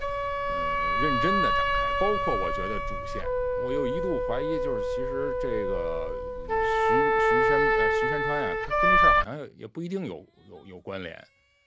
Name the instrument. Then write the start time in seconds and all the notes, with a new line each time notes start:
oboe
0.00 C#5
3.22 B4
6.48 A4
8.69 D5